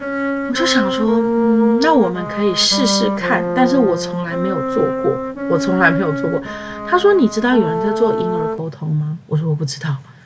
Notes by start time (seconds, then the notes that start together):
0.00 C#4
0.54 C4
1.06 A#3
2.13 G#3
2.69 G3
3.19 F3
4.29 C4
5.35 C#4
6.43 G#3
7.50 A3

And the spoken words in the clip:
我就想说，嗯，那我们可以试试看，但是我从来没有做过，我从来没有做过。他说：“你知道有人在做婴儿沟通吗？”我说：“我不知道。”